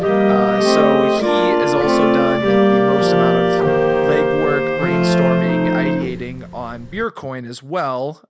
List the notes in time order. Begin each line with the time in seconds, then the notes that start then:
0.00 G3 A#3 G4 D#5
0.58 A3 C4
1.20 A#3 D4 F4 D5
1.81 A3 C4
2.40 G3 A#3 G4
3.00 F3
3.63 D#3 C5
4.80 F3 A3 F4
5.44 D#4